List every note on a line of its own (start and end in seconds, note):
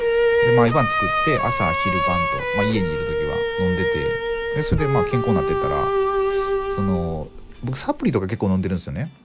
0.00 0.68 A#4
0.70 1.37 D#5
1.37 2.38 C#5
2.38 2.72 B4
2.74 4.78 A#4
4.78 5.10 G#4
5.10 7.15 G4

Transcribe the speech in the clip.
で毎晩作って朝昼晩と、まあ、家にいる時は飲んでて。でそれでまあ健康になってったらその僕サプリとか結構飲んでるんですよね。